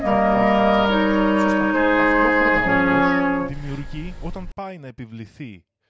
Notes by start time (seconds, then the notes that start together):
0.00 G3 A#3 A#4 D#5
0.88 D#4 C#5
1.73 G#3 G#4 C5
2.63 F3 C#4 C#5